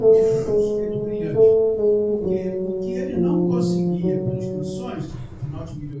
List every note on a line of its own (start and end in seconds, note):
0.00 0.45 A3
0.46 1.34 G#3
1.34 1.77 A3
1.77 2.21 G#3
2.23 3.13 F#3
3.14 4.01 F3
4.01 4.91 F#3